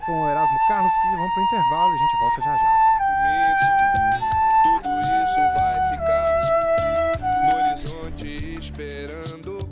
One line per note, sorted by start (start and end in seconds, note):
0.00 1.17 A5
1.17 2.37 A#5
2.39 2.98 A5
2.98 4.18 G5
4.20 4.80 A5
4.82 5.97 F#5
5.97 7.17 E5
7.19 7.79 F#5